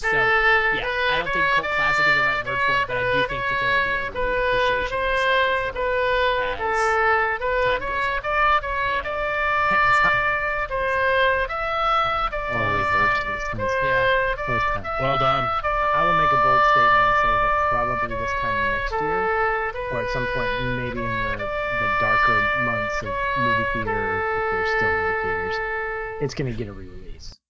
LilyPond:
\new Staff \with { instrumentName = "oboe" } { \time 4/4 \tempo 4 = 73 a'4 b'8 cis''8 d''4 cis''8 b'8 | cis''4 b'4 c''4 b'4 | a'4 b'8 cis''8 d''8 cis''8 d''4~ | d''4 c''4 e''4 d''4~ |
d''8 c''4 d''8 e''4 d''4~ | d''2 cis''4 a'4 | b'4. cis''8 d''2 | cis''4 a'2. | }